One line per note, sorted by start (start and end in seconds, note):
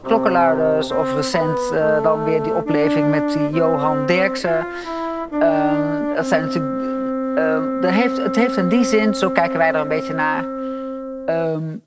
0.03 0.89 C3
0.89 1.31 C4
1.31 1.75 B3
1.80 2.64 A3
2.64 3.52 D4
3.52 4.40 C4
4.42 4.84 F4
4.84 5.28 E4
5.30 6.18 D4
6.18 11.47 C4